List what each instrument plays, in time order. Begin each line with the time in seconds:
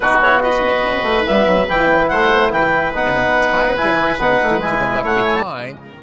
0.00 bassoon B3, trombone D#4, oboe F#4, clarinet B4
0.22 trombone E4, clarinet C#5
0.41 trombone F#4, oboe B4, clarinet D#5
1.03 bassoon A3
1.26 bassoon G3, trombone B3, clarinet E5
1.46 bassoon F#3
1.68 bassoon E3, trombone E4, clarinet G5
2.07 bassoon A3, oboe C5, clarinet F#5
2.51 bassoon E3, oboe B4, clarinet G5
2.93 bassoon B3, trombone D#4, clarinet F#5
3.76 trombone E4, bassoon E4, clarinet G#5
4.18 bassoon B3, trombone D#4, clarinet F#5
4.42 bassoon A3
4.58 bassoon G#3, trombone E4, clarinet G#5
5.03 bassoon A3, oboe C#5, clarinet F#5
5.25 clarinet G#5
5.35 clarinet A5